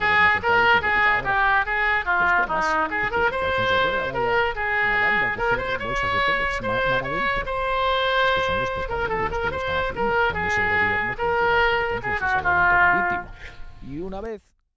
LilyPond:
\new Staff \with { instrumentName = "oboe" } { \time 4/4 \tempo 4 = 145 gis'4 ais'4 gis'4 g'4 | gis'4 f'4 dis'4 gis'8 ais'8 | c''2 ais'4 gis'4~ | gis'4 ais'8 c''8 cis''2 |
c''4 cis''4 c''2~ | c''4. ais'8 a'8 ais'8 c''4 | ais'4 gis'2 ais'4~ | ais'4 gis'8 fis'8 f'2 | }